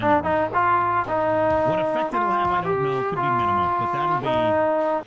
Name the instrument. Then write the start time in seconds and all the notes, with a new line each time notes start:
trombone
0.01 D4
0.23 D#4
0.53 F4
1.08 D#4
2.12 F4
2.64 G4
3.16 F4
4.25 D#4